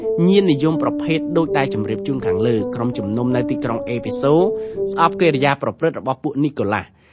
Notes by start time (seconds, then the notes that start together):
0.00 A3
0.72 D4
1.46 G3
2.21 A3
2.57 B3
2.92 C#4
3.29 D4
3.68 C#4
4.05 B3
4.37 A3
4.75 G3